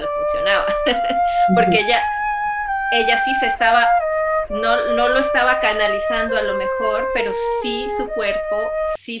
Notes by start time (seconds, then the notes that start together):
0.00 D5
0.90 F5
1.77 G#5
2.67 G5
3.59 F5
3.99 D#5
4.49 D5
5.37 D#5
6.28 C5
7.16 A#4
7.61 G#4
8.07 D#5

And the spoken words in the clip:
le funcionaba, porque ella, ella sí se estaba no, lo estaba canalizando a lo mejor, pero sí su cuerpo, sí